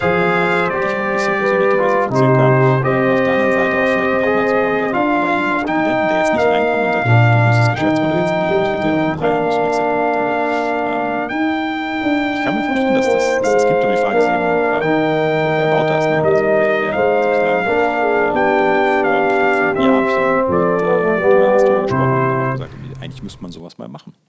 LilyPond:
<<
  \new Staff \with { instrumentName = "trumpet" } { \time 4/4 \tempo 4 = 85 f''4 d''2 c''4 | dis''2. f''4 | g''4 f''2 g''4~ | g''4 f''2. |
g''2. f''4~ | f''4 g''2 dis''4 | f''2 g''4 f''4 | e''4 d''2 c''4 | }
  \new Staff \with { instrumentName = "horn" } { \time 4/4 c''2 b'4 g'4 | c''2. ais'4~ | ais'1~ | ais'1~ |
ais'2 c''2 | ais'1 | c''4 ais'8 gis'8 g'2~ | g'4 a'4 g'2 | }
  \new Staff \with { instrumentName = "trombone" } { \time 4/4 gis'4 g'4. f'8 dis'4 | g'2 gis'4 f'4 | dis'2 d'4 dis'4~ | dis'4 d'2. |
dis'1 | d'4 dis'2.~ | dis'4 d'2. | c'4. b16 a16 b4 e'4 | }
  \new Staff \with { instrumentName = "tuba" } { \time 4/4 f4 g2 c4 | c'2. d'4 | dis'4 ais4 ais,4 dis8 f8 | g8 dis8 ais2. |
dis'4 d'4 c'8 ais8 gis4 | ais4 dis2 g4 | gis4 ais4 b2 | c'4 f4 g4 c4 | }
>>